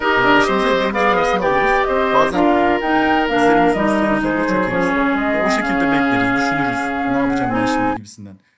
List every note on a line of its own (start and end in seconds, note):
0.00 0.23 D#4
0.00 0.93 G4
0.00 0.46 A#4
0.00 0.93 D#5
0.23 0.46 D4
0.46 0.91 C4
0.46 0.93 C5
0.91 1.85 B3
0.91 1.40 G#4
0.91 1.16 D5
0.91 1.40 F5
1.16 1.39 D#5
1.41 2.34 G4
1.41 1.87 D5
1.41 1.84 G5
1.84 2.32 C4
1.84 2.32 C5
1.84 2.30 D#5
2.32 2.79 D4
2.32 2.81 F4
2.32 4.20 A#4
2.32 2.80 F5
2.80 3.28 D#4
2.80 3.29 D#4
2.80 3.27 G5
3.28 3.74 A#3
3.28 3.75 D4
3.28 3.73 F5
3.73 4.21 G3
3.73 4.69 D#4
3.73 4.20 D#5
4.22 4.45 G#3
4.22 7.97 G#4
4.22 4.69 C5
4.47 4.69 F#3
4.69 4.92 F3
4.69 5.41 C#4
4.69 5.15 C#5
4.94 5.14 C#3
5.14 5.61 G#3
5.14 5.61 D#5
5.41 5.59 C4
5.59 7.03 C#3
5.59 7.47 C#4
5.59 7.25 F5
7.03 7.48 C#4
7.27 7.50 F#5
7.48 7.95 C4
7.48 7.97 D#4
7.48 7.97 G#5